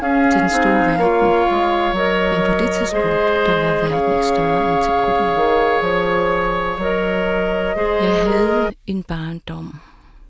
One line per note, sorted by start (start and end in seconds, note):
0.00 0.48 C#4
0.00 0.50 C#4
0.00 0.98 G#4
0.00 1.94 F5
0.50 0.97 C4
0.50 0.98 D#4
0.97 1.45 A#3
0.97 1.95 F4
0.97 2.92 C#5
1.50 1.92 G#3
1.92 2.89 F#3
1.92 2.91 A#4
1.92 3.89 D#5
2.91 3.88 G#3
2.91 6.78 G#4
2.91 3.90 C5
3.88 5.33 C#3
3.88 7.75 C#5
3.88 5.83 F5
5.35 5.81 D#3
5.81 6.77 F3
5.81 6.79 C#5
6.77 7.74 F#3
6.77 7.75 A#4
6.77 8.70 D#5
7.75 8.70 G#3
7.75 8.70 G#4
7.75 8.24 C5
8.25 8.70 A#4